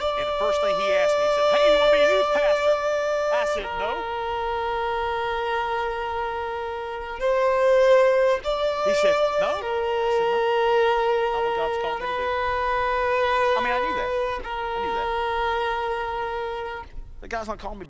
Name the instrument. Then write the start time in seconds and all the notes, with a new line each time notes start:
violin
0.00 D5
3.63 A#4
7.19 C5
8.44 D5
9.62 A#4
11.99 B4
14.43 A#4